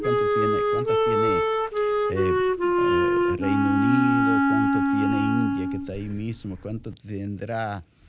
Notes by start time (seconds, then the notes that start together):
0.00 G#4
0.84 A4
1.71 G#4
2.13 F#4
2.57 F4
3.37 C#4